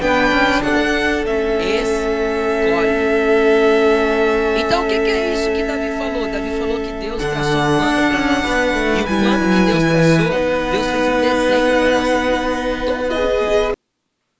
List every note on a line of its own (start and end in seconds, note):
0.00 0.31 B3
0.00 1.25 D4
0.00 0.64 B4
0.00 0.62 G5
0.31 0.62 C#4
0.62 1.24 D4
0.62 8.42 A4
0.62 1.24 F#5
1.24 7.18 A3
1.24 7.18 C#4
1.24 7.18 E5
7.18 7.82 D3
7.18 9.05 D4
7.18 9.05 F#5
7.82 8.12 D4
8.12 8.43 C#4
8.42 8.73 B3
8.42 13.73 B4
8.73 9.05 A3
9.05 9.38 G3
9.05 10.31 E4
9.05 10.30 G#5
9.38 9.70 F#3
9.72 10.30 E3
10.30 13.74 B3
10.30 13.12 D#4
10.30 13.09 F#5
13.09 13.74 G#4
13.09 13.72 D#5